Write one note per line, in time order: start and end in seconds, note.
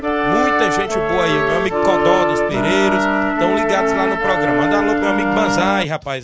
0.00 0.84 D4
0.00 1.25 A4
0.00 0.86 D5
0.00 0.86 F#5
0.86 1.69 A3
0.86 1.68 C#5
0.86 1.69 E5
1.27 1.69 G4
1.68 2.49 D3
1.68 2.52 F4
1.68 2.52 A4
1.68 2.53 D5
2.49 3.32 G3
2.49 3.74 D4
2.49 3.35 A#4
2.49 4.18 E5
3.35 4.19 A3
3.35 5.00 A4
3.74 4.15 C#4
4.18 5.03 D3
4.18 5.85 D4
4.18 5.85 F5
5.00 5.85 G3
5.00 5.83 A#4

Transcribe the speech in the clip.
Muita gente boa aí, o meu amigo Codó dos Pereiros, estão ligados lá no programa. Manda alô pro meu amigo Banzai, rapaz.